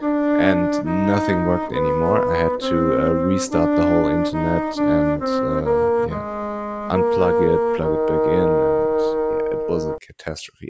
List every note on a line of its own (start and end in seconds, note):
0.00 0.84 D4
0.84 1.71 D#4
1.72 2.58 B3
2.60 3.47 C4
3.50 4.32 D4
4.32 4.75 D#4
4.75 5.19 D4
5.19 5.63 C4
5.64 6.08 A#3
6.09 6.92 G#3
6.92 7.79 A#3
7.80 9.98 D#3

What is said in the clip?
and nothing worked anymore. I had to uh, restart the whole internet and uh, yeah, unplug it, plug it back in, and yeah, it was a catastrophe.